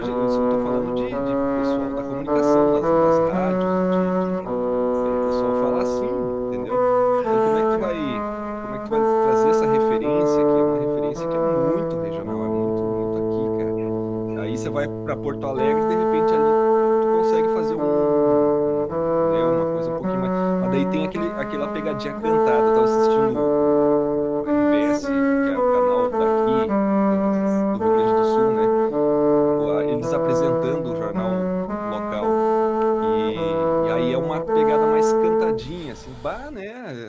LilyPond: \new Staff \with { instrumentName = "bassoon" } { \time 4/4 \tempo 4 = 54 b,4 cis4 d8 e8 fis4 | b,2 b8 a8 gis4 | a4 d4 e4 a,4~ | a,2 a2 |
d4 e4 fis4 gis4 | a4 d4 d'8 cis'8 b8 a8 | g4 a4 d4 e4 | fis8 gis8 a4 e4 a4 | }